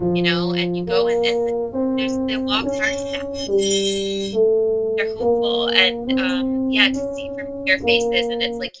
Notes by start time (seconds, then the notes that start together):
0.00 F3
0.87 A#3
1.72 C4
2.62 C#4
3.47 G3
4.32 A3
5.20 A#3
6.07 C4
6.93 C#4
7.83 A#3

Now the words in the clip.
you know and you go and, and there's the walks aren't sad they're hopeful and um, yeah to see from their faces and it's like